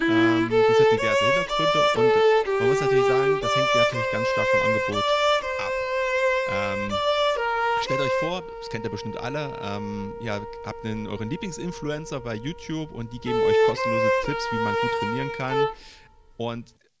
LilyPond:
\new Staff \with { instrumentName = "violin" } { \time 4/4 \tempo 4 = 122 e'4 a'4 cis''4 d''4 | a'4 g'2 d''4 | c''2 d''4 c''4~ | c''2 d''4 ais'4 |
c''4 ais'2.~ | ais'1~ | ais'2. a'4 | c''4 ais'2~ ais'8 a'8 | }